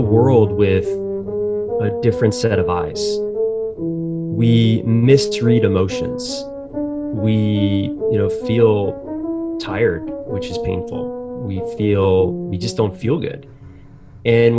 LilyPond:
\new Staff \with { instrumentName = "tuba" } { \time 4/4 \tempo 4 = 143 gis,4 gis4 g4 gis4 | ais4 b4 a4 gis4 | a4 e2 fis4 | gis4 a4 b4 cis'4 |
d'4 cis'4 d'4 a4 | b4 cis'8 dis'8 e'4 dis'4 | cis'8 b8 ais4 b4. ais8 | gis8 fis8 f4 fis4 cis4 | }